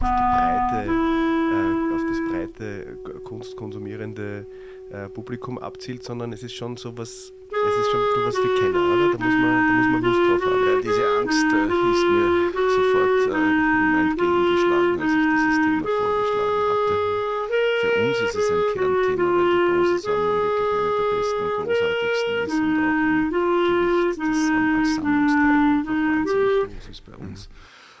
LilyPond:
\new Staff \with { instrumentName = "clarinet" } { \time 4/4 \tempo 4 = 72 b4 e'2 fis'4~ | fis'1~ | fis'4 gis'4 fis'8 f'8 dis'4 | f'8 fis'8 gis'8 dis'8 f'4 fis'4 |
dis'4 f'4 dis'4 gis'4~ | gis'4 ais'4 gis'8 fis'8 f'4 | gis'2 ais'4 dis'4 | f'4 dis'4 d'4 dis'8 g'8 | }